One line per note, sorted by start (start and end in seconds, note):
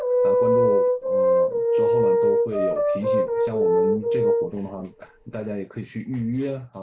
0.00 1.00 B4
1.02 1.50 C5
1.50 2.50 A#4
2.51 2.76 D#5
2.76 3.01 D5
3.02 3.27 C5
3.27 3.50 A#4
3.50 4.00 A4
4.02 4.52 A#4